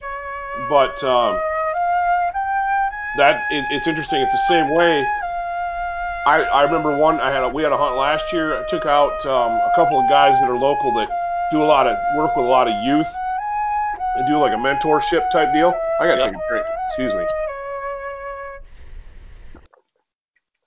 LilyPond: \new Staff \with { instrumentName = "flute" } { \time 4/4 \tempo 4 = 103 cis''2 dis''4 f''4 | g''4 gis''2 g''4 | gis''4 f''2.~ | f''4 dis''2. |
f''4 g''4 gis''4 f''4~ | f''2~ f''8 fis''8 gis''4 | fis''4 gis''4 fis''4 e''4 | dis''8 e''16 fis''16 dis''4 cis''2 | }